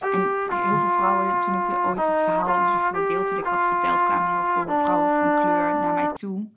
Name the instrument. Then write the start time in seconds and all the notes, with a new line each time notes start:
trombone
0.02 G4
0.49 F4
1.96 D#4
2.47 F4
2.94 G4
3.44 F4
4.67 D4